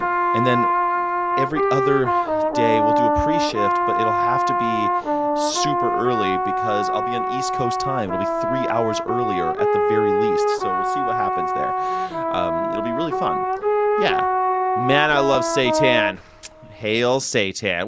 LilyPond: \new Staff \with { instrumentName = "trombone" } { \time 4/4 \tempo 4 = 119 f'2. g'4 | f'8 dis'8 d'2 f'4~ | f'2 d'4 f'4 | fis'1 |
e'2 fis'4 gis'4~ | gis'4 fis'2. | e'2 fis'4 gis'4 | fis'2 e'4 dis'4 | }